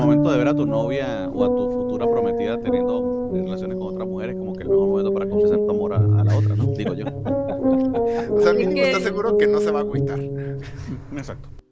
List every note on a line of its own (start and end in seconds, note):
0.00 0.66 D4
0.66 1.32 C#4
1.37 1.98 B3
1.98 2.64 A#3
2.65 3.29 B3
3.29 4.61 F#3
4.67 5.30 G3
5.30 5.95 G#3
5.95 6.60 G#2
6.60 7.26 C#3
7.27 7.60 C#4
7.62 7.93 C4
7.93 8.26 A#3
8.29 8.59 G#3
8.59 9.24 F#3
9.24 9.90 G#3
9.94 10.59 C#3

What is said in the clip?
momento de ver a tu novia o a tu futura prometida teniendo eh, relaciones con otras mujeres, como que el mejor momento para confesar tu amor a, a la otra, ¿no? Digo yo. O sea, Es mínimo que- está seguro que no se va a agüitar. Mm, Exacto.